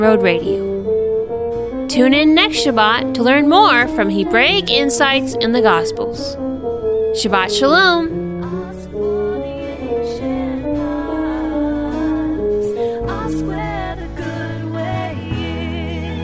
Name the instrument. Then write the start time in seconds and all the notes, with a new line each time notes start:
tuba
0.03 A#3
0.44 G3
0.84 A3
1.28 A#3
1.70 C4
1.91 D4
2.12 D#4
2.54 A#3
2.97 C4
3.38 D4
3.84 D#4
4.25 F4
4.47 F3
4.68 A#3
5.09 C4
5.32 A#3
5.53 A3
5.95 A#3
6.17 C#4
6.37 C4
6.62 A#3
6.81 A3
7.27 A#3
7.44 G#3
7.65 F#3
8.09 F3
8.50 F#3
8.93 G#3
9.34 C#4
9.80 C4
9.87 A#3
10.20 C4
10.63 D4
11.08 D#4
11.51 D4
11.92 D#4
12.35 G#3
12.75 A#3
13.20 D#3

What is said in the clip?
Road Radio. Tune in next Shabbat to learn more from Hebraic insights in the Gospels. Shabbat Shalom!